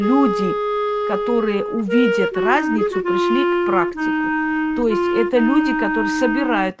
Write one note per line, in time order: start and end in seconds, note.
0.00 1.84 G#4
1.87 2.31 A#4
2.31 2.54 F#4
2.54 2.77 D#4
2.77 2.88 G#4
2.90 3.01 F#4
3.02 3.93 F4
3.93 4.85 D#4
4.87 5.32 F4
5.32 6.70 D#4